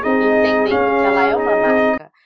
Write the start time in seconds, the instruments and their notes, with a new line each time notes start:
0.00 tuba C4, trombone D#4, horn G#4, trumpet D#5
0.68 trombone C#4, tuba C#4, trumpet F5
1.33 trombone D#4, trumpet D#5
1.64 tuba C4